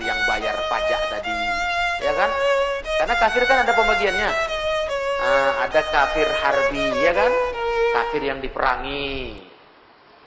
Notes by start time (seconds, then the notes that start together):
0.00 F#5
0.40 D#5
1.23 F5
2.01 C#5
2.84 D#5
3.07 F5
3.27 F#5
3.66 F5
4.06 F#5
4.28 E5
4.47 D#5
4.88 C#5
5.71 D#5
6.51 C#5
6.75 D#5
6.92 C#5
7.13 B4
7.52 A#4